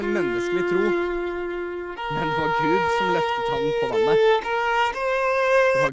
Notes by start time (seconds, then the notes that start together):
0.00 F4
1.96 A#4
3.92 A4
4.43 A#4
4.94 C5